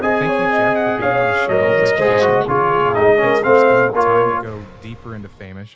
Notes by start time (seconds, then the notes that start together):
0.00 C4 G#4 D#5 G#5
0.26 C#5
0.50 D#5
0.75 F#5
1.00 C#4 C#5 F5
1.46 F#3 A#4 D#5
1.96 G#3 G#4 C5
2.21 F#4
2.46 C#3 F4 G#4 C#5
2.94 G#3 D#4 D#5
3.16 C#4 A#4
3.43 A3 C4 C5 F5
3.93 A#3 F4 A#4 C#5